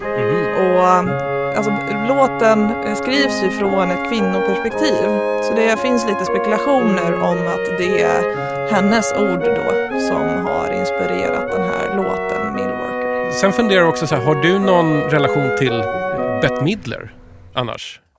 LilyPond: <<
  \new Staff \with { instrumentName = "trumpet" } { \time 4/4 \tempo 4 = 115 dis''2 f''2~ | f''2 dis''4 f''4 | g''4 gis''2. | cis''2 dis''2 |
f''2 fis''4 gis''8 fis''8 | f''2 fis''4 e''4 | dis''2. cis''4 | dis''4 f''4 fis''4 dis''4 | }
  \new Staff \with { instrumentName = "horn" } { \time 4/4 c''2 cis''4 gis'4~ | gis'1 | ais'4 c''2 cis''4~ | cis''2. c''4 |
cis''2. dis''4 | cis''2. ais'4 | b'2. ais'4 | b'2 cis''4. b'8 | }
  \new Staff \with { instrumentName = "trombone" } { \time 4/4 gis'2. cis'4~ | cis'2 gis4 cis'4~ | cis'4 dis'2 f'4~ | f'4 gis'4 ais'4 gis'4~ |
gis'2 ais'4 gis'4~ | gis'2 fis'2~ | fis'1~ | fis'4 gis'4 fis'2 | }
  \new Staff \with { instrumentName = "tuba" } { \time 4/4 gis2 cis2~ | cis4 cis'4 c'4 cis'4 | ais4 gis2 cis'4 | ais4 f4 fis4 gis4 |
cis4 cis'8 c'8 ais4 c'4 | cis'4. b8 ais4 fis4 | b2. fis4 | b8 ais8 gis4 ais8 fis8 b4 | }
>>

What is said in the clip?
Mhm. Och alltså, låten eh, skrivs ju från ett kvinnoperspektiv. Så det finns lite spekulationer om att det är hennes ord då som har inspirerat den här låten Millworker. Sen funderar jag också så här, har du någon relation till eh, Bette Midler annars?